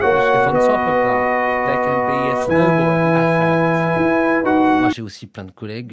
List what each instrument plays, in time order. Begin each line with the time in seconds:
0.00 tuba A#3, trombone F#4, horn C#5, trumpet F#5
0.50 tuba B3, horn B4, trumpet D#5
2.47 tuba E3, trombone E4, trumpet G#5
3.95 tuba E4
4.43 tuba D#4, trombone F#4, trumpet F#5